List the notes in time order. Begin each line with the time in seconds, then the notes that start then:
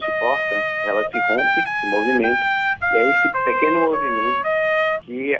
0.01 D#5
1.12 F5
1.37 G5
1.65 G#5
2.22 G5
2.81 F5
3.33 C5
3.91 C#5
4.43 D#5